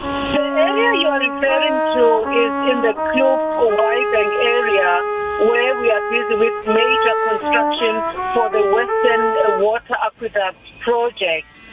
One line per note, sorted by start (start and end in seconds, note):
0.01 1.47 C#4
1.47 2.21 D#4
2.24 2.95 C#4
2.95 3.68 D#4
3.68 6.64 G#4
6.66 7.40 A4
7.40 7.77 D4
7.77 8.14 E4
8.15 8.51 F#4
8.51 8.88 G4
8.88 9.62 A4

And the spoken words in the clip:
The area you are referring to is in the Kloof Wyebank area where we are busy with major construction for the Western Water Aqueduct project.